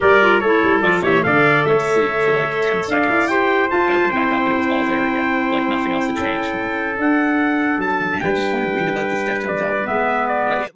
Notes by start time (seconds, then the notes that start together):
0.00 G3 G4 A#4 D5
0.21 F4
0.39 A3 E4 A4 C#5
0.63 G3
0.81 F3 F4 D5
1.03 E3 G4 C#5 E5
1.23 D3 A4 D5 F5
1.64 A3 C#5 E5
2.88 D4 D5 F5
3.08 E4
3.27 G4 C5 G5
3.68 F4 A5
4.11 C4 E4 G5
6.15 C#4 A4
6.96 D4 F#5
7.77 F#3 A5
8.20 G3 B4 G5
9.46 D5
9.84 G#3 B3 E5
10.27 D5